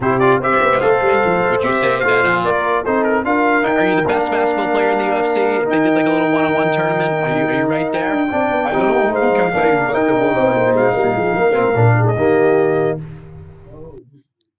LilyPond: <<
  \new Staff \with { instrumentName = "trumpet" } { \time 4/4 \tempo 4 = 148 c''8 d''8 e''4 f''2 | e''4 f''4 d''4 c''8 ais'8 | f''4 g''4 f''2~ | f''2 g''2~ |
g''2. f''8 g''8~ | g''2~ g''8 f''4.~ | f''8 g''2 f''4.~ | f''4.~ f''16 dis''2~ dis''16 | }
  \new Staff \with { instrumentName = "horn" } { \time 4/4 g'4 c''2.~ | c''2 ais'4 a'4 | ais'1~ | ais'1~ |
ais'1~ | ais'8 d''4 g'4 c''4 ais'8~ | ais'4. c''4. ais'8 gis'8 | ais'4. gis'8 g'2 | }
  \new Staff \with { instrumentName = "trombone" } { \time 4/4 e'8 f'8 g'4 a'2 | g'4 f'2 dis'4 | f'4 dis'4 d'2~ | d'2 dis'2~ |
dis'1~ | dis'8 d'4 dis'2 d'8~ | d'8 dis'2.~ dis'8~ | dis'8 c'8 d'4 ais2 | }
  \new Staff \with { instrumentName = "tuba" } { \time 4/4 c4 c'8 b8 a8 g8 f8 a8 | c'8 ais8 a8 f8 ais4 c'4 | d'4 dis'4 ais2~ | ais2 dis'2 |
dis2 dis'2 | d'8 c'8 b8 c'8 ais8 gis4 ais8~ | ais8 dis'8 d'8 c'8 ais8 gis8 g8 f8 | ais4 ais,4 dis2 | }
>>